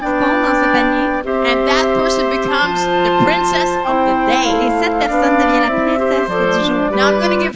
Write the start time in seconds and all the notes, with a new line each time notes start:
0.00 B3 D4 D5 G5
1.23 C4 G4 C5 E5
2.46 A5
2.61 F3 F4
3.84 C4 E4 G5
4.44 A3 F5
5.07 B3 D4 D5
5.66 C4 E4 E5
5.97 G4 C5
6.27 F3 A4 D5
6.59 D4
6.90 G3 G4 B4
7.19 F4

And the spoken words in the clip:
coupon dans ce panier. and that person becomes the princess of the day. Et cette personne devient la princesse du jour. Now I'm going to give